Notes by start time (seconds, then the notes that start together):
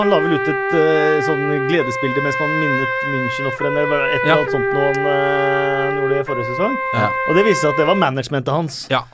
0.00 G4
1.78 C5
3.59 B4
4.47 G4
6.27 C5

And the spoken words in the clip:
Han la vel ut et sånn gledesbilde mens man minnet München-ofrene, eller et eller annet sånt noe han, han gjorde i forrige sesong. Ja. Og det viste seg at det var managementet hans Ja.